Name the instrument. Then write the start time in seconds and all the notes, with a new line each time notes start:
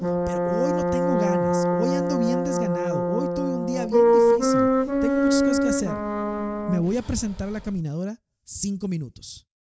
bassoon
0.00 F3
3.91 A#3
4.38 C4
4.86 C#4
5.85 G#3